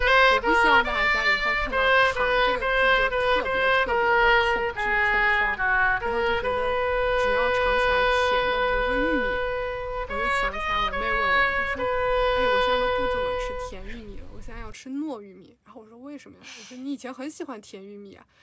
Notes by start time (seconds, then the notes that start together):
0.00 C5
0.42 A#4
0.84 D5
1.71 C5
2.15 B4
2.60 C5
3.10 B4
3.44 C5
3.87 A#4
4.75 G#4
5.57 F#4
6.01 A#4
6.42 B4
10.08 C#5
10.52 D#5
10.91 C#5
11.78 B4